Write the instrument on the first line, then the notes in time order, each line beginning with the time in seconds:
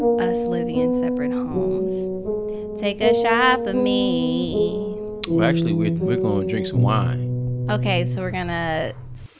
tuba
0.00 A#3
0.74 B3
1.53 F#3
2.24 G#3
3.01 A#3
3.72 B3
4.52 G#3
5.26 E3
5.99 F#3
6.74 B2